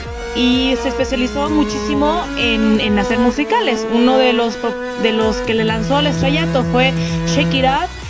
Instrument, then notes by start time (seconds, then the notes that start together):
cello
0.00 A#3
1.13 G#3
2.23 C#4
2.78 B3
3.34 A3
4.43 B3
5.57 E3